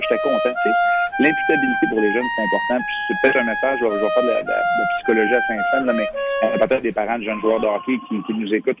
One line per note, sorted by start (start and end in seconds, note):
0.00 0.54 D#5
0.54 1.10 F5
1.10 1.94 G5
1.95 2.19 G#5
2.19 2.75 A#5
2.76 3.87 G#5
3.87 4.43 D#5
4.45 5.01 F5
5.02 5.55 G5
5.55 5.83 F5
5.84 6.12 D#5
6.13 6.68 C#5